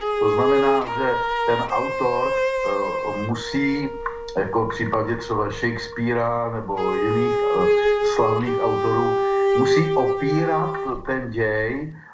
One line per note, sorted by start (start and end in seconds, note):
0.00 0.82 G#4
0.86 1.68 A#4
1.68 3.31 C5
3.31 6.77 A#4
6.77 8.41 G#4
8.45 10.91 G4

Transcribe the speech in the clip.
To znamená, že ten autor uh, musí, jako v případě třeba Shakespearea nebo jiných uh, slavných autorů, musí opírat ten děj